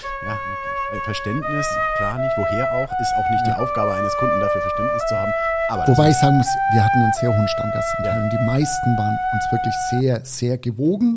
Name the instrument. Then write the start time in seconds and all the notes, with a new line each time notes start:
flute
0.02 C#5
1.41 D#5
2.15 E5
2.88 F#5
3.57 D5
4.99 E5
5.73 F#5
6.44 G5
7.15 E5
8.59 F#5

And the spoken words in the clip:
Ja, ne, Verständnis, klar nicht. Woher auch? Ist auch nicht die Aufgabe eines Kunden, dafür Verständnis zu haben. Aber Wobei ich sagen muss, wir hatten einen sehr hohen Stammgastanteil. Ja. Und die meisten waren uns wirklich sehr, sehr gewogen.